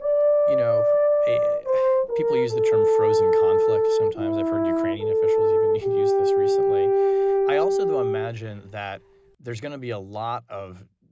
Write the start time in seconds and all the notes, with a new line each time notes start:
0.00 D5
1.65 C5
2.08 A#4
2.49 A4
4.14 E4
4.99 A4
5.81 G4